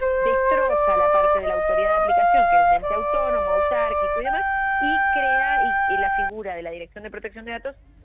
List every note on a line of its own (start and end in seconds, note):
0.00 0.69 C5
0.69 1.39 D5
1.42 2.08 D#5
2.08 2.78 F5
2.81 4.22 D5
4.23 6.30 G5